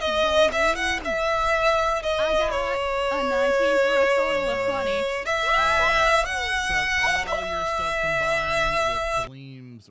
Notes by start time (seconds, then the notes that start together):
0.00 D#5
0.52 E5
0.75 F#5
1.04 E5
2.02 D#5
2.50 C#5
5.25 E5
6.25 F#5
7.26 E5